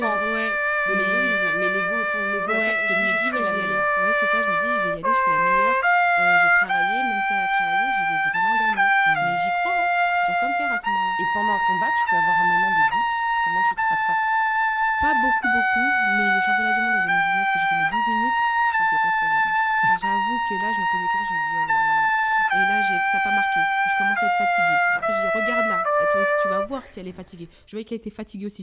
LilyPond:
\new Staff \with { instrumentName = "trumpet" } { \time 4/4 \tempo 4 = 72 d''2. e''4 | d''2 c''4 f''4 | g''2 a''8 g''8 f''4~ | f''4 ais''4. a''4 ais''8~ |
ais''8 a''2 fis''4.~ | fis''8 g''4 ais''4 a''4. | ais''2 a''4 g''4~ | g''4 f''4 e''4 d''4 | }